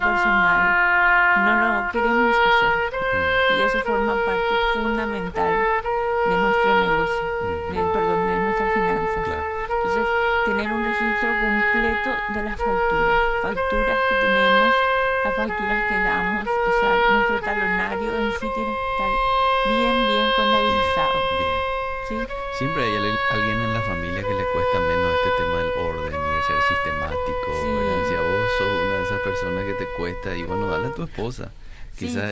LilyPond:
\new Staff \with { instrumentName = "oboe" } { \time 4/4 \tempo 4 = 62 f'2 ais'4 c''4 | ais'4. a'8 ais'2 | a'2 ais'4 gis'4~ | gis'4 ais'4 c''2 |
gis'4 ais'4 gis'8 ais'8 c''4~ | c''2. cis''4~ | cis''4 b'2 cis''4 | b'2.~ b'8 ais'8 | }